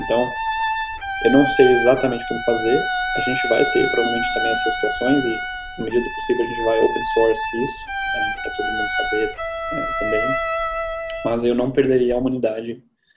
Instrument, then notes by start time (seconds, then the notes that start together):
violin
0.00 A5
1.00 G5
1.95 F#5
5.90 A5
7.86 G5
8.37 F#5
9.37 E5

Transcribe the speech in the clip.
Então, eu não sei exatamente como fazer. A gente vai ter provavelmente também essas situações e, na medida do possível, a gente vai open source isso é, para todo mundo saber é, também. Mas eu não perderia a humanidade